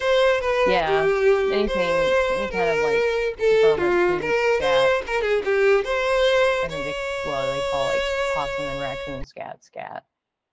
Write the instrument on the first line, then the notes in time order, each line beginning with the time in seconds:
violin
0.00 C5
0.40 B4
0.85 G4
1.67 C5
2.50 A#4
3.39 A4
3.77 F4
4.21 A#4
4.60 C5
5.07 A#4
5.21 G#4
5.44 G4
5.84 C5
6.69 C#5